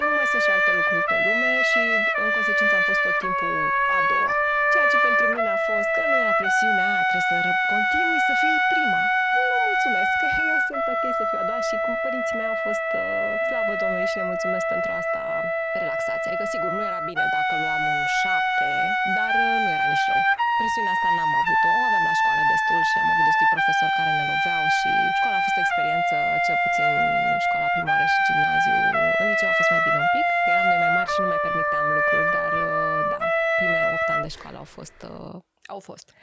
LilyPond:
\new Staff \with { instrumentName = "trumpet" } { \time 4/4 \tempo 4 = 56 d''4 e''4 d''4 cis''4 | d''4 e''4 fis''2~ | fis''2 e''2~ | e''1 |
fis''2 g''4 ais''4 | a''2 g''2 | f''2 g''4 e''4 | f''4 d''2 e''4 | }